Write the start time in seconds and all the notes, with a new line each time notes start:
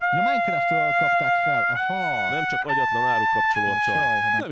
0.00 F5
1.75 F#5
2.68 A5
3.55 G#5